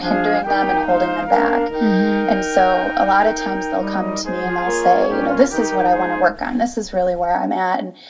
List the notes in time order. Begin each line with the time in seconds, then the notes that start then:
0.00 F3 D4 G#4 F5
0.43 D#3 D#4 G4 G5
0.86 G#3 C5 F5
1.26 A#3 D4 A#4
1.68 D#3 D#4 G5
3.80 G3 D#5
4.23 G#3 G#4 C5
4.43 F3 F4
4.63 A#3 C#5
5.07 A#2 C#4 G4
5.28 F4
5.49 D#3 D#4 G4 A#4
5.90 G#3 G#4 C5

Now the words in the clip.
hindering them and holding them back. Mm-hmm. And so a lot of times they'll come to me and they'll say, you know, this is what I want to work on. This is really where I'm at and